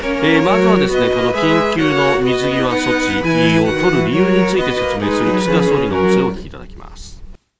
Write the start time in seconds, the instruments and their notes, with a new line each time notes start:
0.00 cello A#3, viola C#4, violin A#4 C#5
0.45 cello F#3, viola F#4
0.87 cello B3, violin B4 D#5
1.12 cello A#3
1.33 cello G#3, viola G#4, violin E5
1.77 cello A#3, viola F#4, violin C#5 F#5
2.22 cello B3, violin B4 D#5
2.58 viola E4
2.65 viola D#4, violin F#5
3.22 cello E3, viola E4, violin G#5
3.64 cello D#3, viola F#4, violin F#5
3.91 cello E3
4.12 cello F#3, violin A#4 C#5
4.54 cello B3, violin B4 D#5
4.79 cello A#3
5.00 cello G#3, violin D#4 B4, viola G#4
5.24 cello F#3
5.45 cello F3, viola C#4, violin G#4
5.67 cello C#3
5.90 cello F#3, violin F#4 A#4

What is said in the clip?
うん、えー、まずはですね、この緊急の水際措置を取る理由について説明する岸田総理の音声をお聞きいただきます。